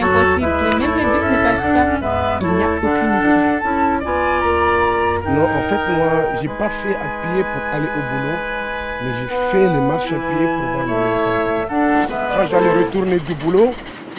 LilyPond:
<<
  \new Staff \with { instrumentName = "flute" } { \time 4/4 \tempo 4 = 149 cis''4 e''4 cis''8 d''8 e''4 | fis''4 e''4 cis''4 fis''4~ | fis''4 a''4 gis''4 ais''4~ | ais''4 g''2. |
gis''1~ | gis''2. fis''4~ | fis''4 gis''2 e''4~ | e''4 fis''4 e''8 d''8 c''4 | }
  \new Staff \with { instrumentName = "oboe" } { \time 4/4 a'4 b'4 a'2~ | a'4 b'4 a'2~ | a'2 d''2~ | d''4 ais'2. |
b'1~ | b'1~ | b'2. cis''4~ | cis''4 a'4 b'4 a'4 | }
  \new Staff \with { instrumentName = "clarinet" } { \time 4/4 fis'4 e'2. | d'8 cis'8 b4 e'4 d'4~ | d'4 e'4 f'2~ | f'4 dis'2.~ |
dis'1~ | dis'1~ | dis'4 e'2.~ | e'4 d'4 b4 e'4 | }
  \new Staff \with { instrumentName = "bassoon" } { \time 4/4 fis4 gis4 a8 b8 cis'4 | d'4 gis4 a4 d4 | d'4 cis'4 b4 ais4~ | ais4 dis'2 dis4 |
gis1~ | gis2. b4~ | b4 e2 a4~ | a4 d'4 gis4 a4 | }
>>